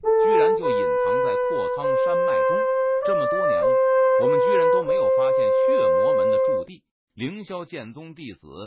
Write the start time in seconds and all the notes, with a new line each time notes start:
0.03 A4
0.61 B4
1.81 C5
3.02 D5
3.62 C5
4.21 B4
4.85 C5